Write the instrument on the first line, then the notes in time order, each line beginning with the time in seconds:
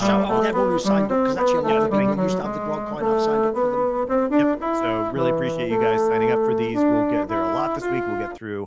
bassoon
0.00 G3
0.28 A3
0.52 B3
0.84 G3
1.08 C4
1.37 B3
1.62 A3
1.89 G3
2.15 F#3
2.42 G#3
2.99 A3
3.53 B3
4.08 C4
4.29 D4
4.60 E4
5.14 E3
5.68 A3
6.72 D4
7.28 E4
7.80 F4